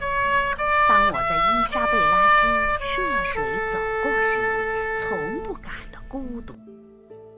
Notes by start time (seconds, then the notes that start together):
0.00 C#5
0.57 D5
1.13 E5
1.71 D5
2.79 C#5
3.35 A4